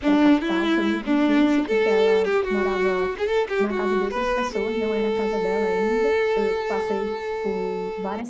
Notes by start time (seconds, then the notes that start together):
0.02 D4
0.41 E4
1.05 D4
1.67 A4
2.24 G4
2.44 F#4
3.18 G#4
3.27 A4
3.48 G4
3.69 F#4
4.10 B4
4.52 A4